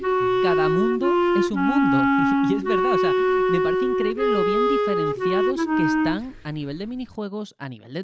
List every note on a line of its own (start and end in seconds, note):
0.00 0.99 F#4
0.99 1.49 F4
1.51 2.62 C#4
2.62 4.13 F#4
4.14 5.15 G#4
5.16 5.54 F#4
5.54 5.65 E4
5.65 6.15 D#4